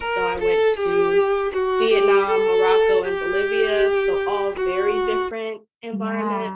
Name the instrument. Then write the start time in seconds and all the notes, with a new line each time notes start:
violin
0.00 A#4
0.40 A4
0.76 G4
1.53 F#4
1.90 G4
2.27 A4
3.03 G4
4.56 F#4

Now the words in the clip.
So I went to Vietnam, Morocco, and Bolivia. So all very different environment.